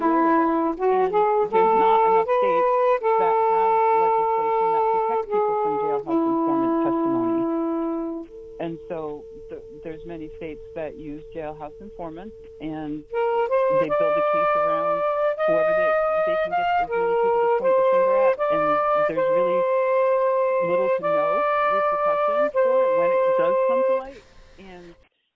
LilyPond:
\new Staff \with { instrumentName = "saxophone" } { \time 4/4 \tempo 4 = 80 e'4 fis'8 gis'8 a'4 b'4 | a'2. gis'4 | e'2. a'4~ | a'1~ |
a'4. ais'8 c''8 d''4.~ | d''8 dis''4. f''8 ais'4 c''8~ | c''8 d''4 c''2~ c''8 | d''2 c''2 | }